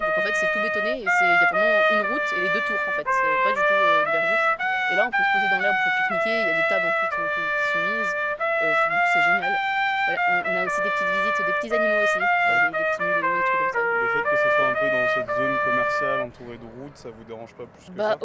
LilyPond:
\new Staff \with { instrumentName = "trumpet" } { \time 4/4 \tempo 4 = 118 dis''2 f''4 dis''4 | d''2 c''4 d''4 | e''4 fis''4 g''4 fis''4 | e''2 d''2~ |
d''8 e''4 f''4 g''4. | f''8 e''8 d''2 dis''4 | f''4 dis''8 d''8 c''4 ais'4 | d''4 dis''4 d''2 | }